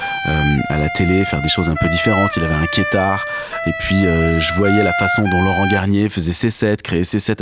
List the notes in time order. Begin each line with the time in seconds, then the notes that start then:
0.00 G5
0.57 F5
1.74 E5
2.31 D5
3.51 E5
4.64 F5
5.24 G5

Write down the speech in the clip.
euh, à la télé faire des choses un peu différentes. Il avait un kétar et puis je voyais la façon dont Laurent Garnier faisait ses sets, créait ses sets